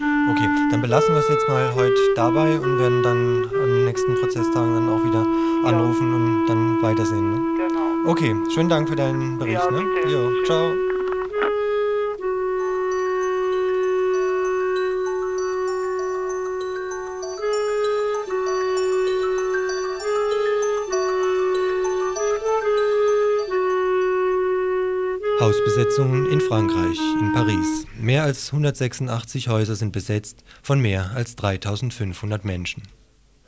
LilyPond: \new Staff \with { instrumentName = "clarinet" } { \time 4/4 \tempo 4 = 69 d'4 a'4 g'8 e'8 fis'4 | g'8 fis'8 e'2.~ | e'2. fis'4~ | fis'4 gis'4 fis'2~ |
fis'1 | gis'4 fis'2 gis'4 | fis'4. gis'16 a'16 gis'4 fis'4~ | fis'4 gis'4 fis'8 e'8 dis'4 | }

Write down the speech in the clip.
Okay, dann belassen wir es jetzt mal heute dabei und werden dann an den nächsten Prozesstagen dann auch wieder anrufen ja. und dann weitersehen. Ne? Genau. Okay, schönen Dank für deinen Bericht. Ja, ne? bitte. Jo, ciao. Hausbesetzungen in Frankreich, in Paris. Mehr als 186 Häuser sind besetzt von mehr als 3500 Menschen.